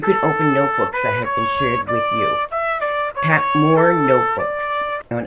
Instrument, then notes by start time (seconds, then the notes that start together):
trumpet
0.02 A4
0.92 B4
1.24 C#5
1.87 D5
2.50 E5
2.80 D5
3.15 C#5
3.76 A4
4.38 D5